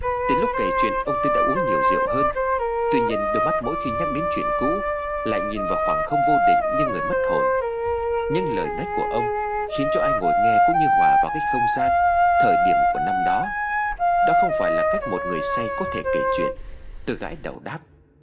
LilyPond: \new Staff \with { instrumentName = "flute" } { \time 4/4 \tempo 4 = 116 b'4 c''4 d''4 c''4 | d''8 c''8 ais'4 dis''4 d''4~ | d''2~ d''8. dis''4 f''16~ | f''8. dis''8 cis''8 c''4 ais'4~ ais'16~ |
ais'8. gis'2 dis''4 f''16~ | f''8. g''4 gis''4 f''4~ f''16~ | f''4 fis''4 gis''4 f''4 | dis''4 cis''2 c''4 | }